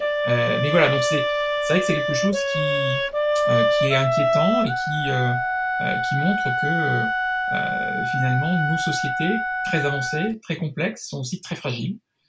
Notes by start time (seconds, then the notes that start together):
0.00 D5
2.32 C#5
3.12 D5
3.89 E5
4.66 F#5